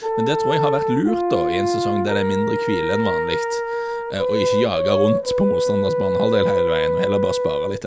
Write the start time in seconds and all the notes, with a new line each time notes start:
0.02 A4
1.05 F4
2.07 A#4
4.16 B4
4.71 C#5
5.23 B4